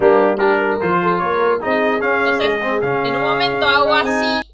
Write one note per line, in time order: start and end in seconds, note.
0.00 0.80 G3
0.00 0.38 A#3
0.00 0.37 D4
0.00 0.38 G4
0.37 0.80 D4
0.37 0.57 G4
0.37 0.78 A#4
0.58 0.98 A#4
0.80 1.21 F3
0.80 1.60 F4
0.80 1.18 C5
1.02 1.21 A4
1.18 1.62 A#3
1.18 1.60 A#4
1.18 1.58 C#5
1.60 2.00 C4
1.60 2.00 D#4
1.60 4.42 G#4
1.60 2.01 D#5
2.00 2.60 C#4
2.00 2.40 C#4
2.00 2.40 F5
2.40 2.82 G#3
2.40 2.80 D#5
2.61 2.81 C4
2.81 3.62 C#3
2.81 4.03 C#4
2.81 3.81 F5
3.62 4.01 C#4
3.86 4.04 F#5
4.01 4.41 C4
4.01 4.42 D#4
4.01 4.42 G#5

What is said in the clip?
tuki, tuki, tuki, tuki. Entonces, en un momento hago así